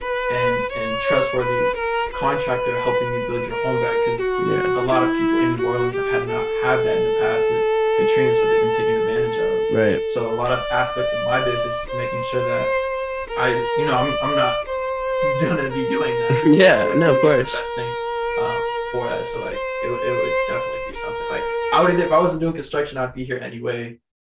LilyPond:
\new Staff \with { instrumentName = "violin" } { \time 4/4 \tempo 4 = 86 b'4 cis''4 b'8 ais'8 b'4~ | b'4 ais'4 fis'4 e'4 | fis'8 g'8 a'2.~ | a'2. d''4~ |
d''4 c''2 ais'4 | d''4 c''4. ais'4. | c''4 ais'2. | c''2 ais'2 | }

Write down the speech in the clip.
and and trustworthy contractor helping you build your home back because Yeah, a lot of people in New Orleans have had not had that in the past with Katrina, so they've been taken advantage of. right. So a lot of aspect of my business is making sure that I, you know, I'm I'm not gonna be doing that. Yeah, no, of course. Investing um, for that, so like it would it would definitely be something like I would if I wasn't doing construction, I'd be here anyway,